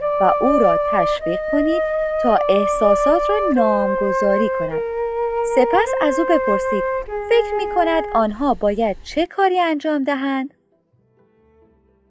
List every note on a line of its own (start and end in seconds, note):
0.00 1.18 D5
1.19 2.36 D#5
2.36 3.54 D5
3.55 4.70 C5
4.70 5.86 A#4
5.86 7.04 C5
7.07 8.25 G#4